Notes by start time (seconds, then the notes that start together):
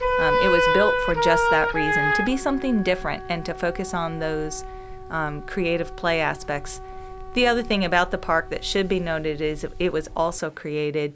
0.00 B4
1.15 A#4
1.73 G#4
2.29 F#4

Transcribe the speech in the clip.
Um, it was built for just that reason to be something different and to focus on those um, creative play aspects. The other thing about the park that should be noted is it was also created